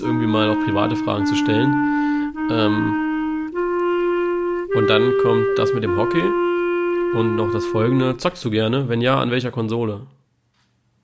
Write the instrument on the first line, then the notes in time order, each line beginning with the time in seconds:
clarinet
0.00 D#4
1.14 D4
2.32 D#4
3.52 F4
4.67 G4
5.83 F4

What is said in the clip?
irgendwie mal auch private Fragen zu stellen. Ähm, und dann kommt das mit dem Hockey und noch das folgende. Zockst du gerne? Wenn ja, an welcher Konsole?